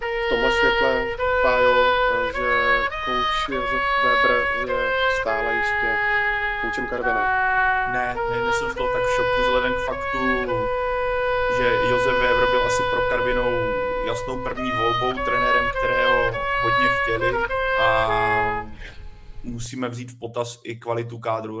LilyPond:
\new Staff \with { instrumentName = "oboe" } { \time 4/4 \tempo 4 = 103 ais'2 b'2 | cis''4 dis''4 cis''2 | c''4 gis'2. | fis'2 ais'4 b'4~ |
b'4 cis''4 b'2~ | b'1~ | b'4 dis''4 cis''4 c''4 | cis''4. c''16 ais'16 c''4 gis'4 | }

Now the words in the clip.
v tomhle světle, Pájo, eh, že kouč Josef Weber je stále ještě koučem Karviné? Ne, ne, nejsem z toho tak v šoku vzhledem k faktu, že Josef Weber byl asi pro Karvinou jasnou první volbou, trenérem, kterého hodně chtěli a musíme vzít v potaz i kvalitu kádru.